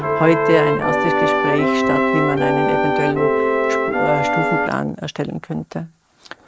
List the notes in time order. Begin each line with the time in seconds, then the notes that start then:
0.00 A3 E4 A4 C5
0.80 B3 D4 G4 D5
1.57 C4 E5
2.36 B3 D4 G5
3.13 A3 C4 E5
3.92 B3 D4 F5
4.32 G#4